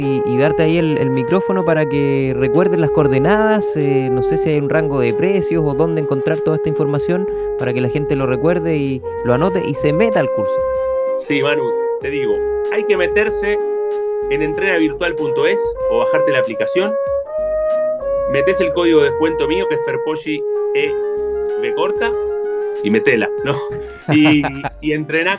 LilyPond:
\new Staff \with { instrumentName = "horn" } { \time 4/4 \tempo 4 = 80 gis'4 ais'2 gis'4~ | gis'4 g'4 gis'2~ | gis'1 | ais'4 c''2 ais'4 |
gis'1 | ais'4 c''4 cis''4 dis''4 | cis''4 ais'2 gis'4~ | gis'1 | }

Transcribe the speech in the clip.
y, darte ahí el, micrófono para que recuerden las coordenadas, eh, no sé si hay un rango de precios o dónde encontrar toda esta información para que la gente lo recuerde y lo anote y se meta al curso. Sí, Manu, te digo, hay que meterse en entrenavirtual.es o bajarte la aplicación, metes el código de descuento mío que es Ferposhi E corta y metela, ¿no? Y, y entrená